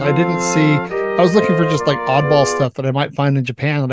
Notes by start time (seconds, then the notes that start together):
0.00 F3 C4 A4 F5
0.89 G3 G4 A#4 D#5
1.33 A3 F4 C5
1.75 A#3 A#4 D5
2.21 B3 G#4